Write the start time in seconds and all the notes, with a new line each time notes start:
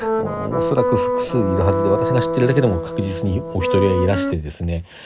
0.00 A3
0.23 G#3
0.49 E3
0.73 B3
1.27 E3
3.57 B3
4.08 C#4